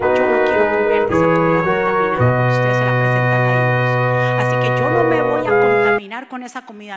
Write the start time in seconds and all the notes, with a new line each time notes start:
0.00 B3 D#4 F#4 B4
0.26 A#3
0.53 G#3 G#4
0.85 A#4
1.09 E3 G#4 B4 C#5
1.63 F#3 F#4 A#4
2.15 B2 B4 D#5
4.91 A#3
5.45 G#3 G#4 F5